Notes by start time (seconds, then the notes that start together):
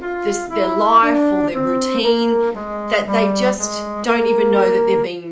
0.00 F4
0.49 E4
1.01 D4
1.53 C4
2.02 A#3
2.54 G#3
3.06 G3
3.57 G#3
4.06 A#3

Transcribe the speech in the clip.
this, their life or their routine that they just don't even know that they're being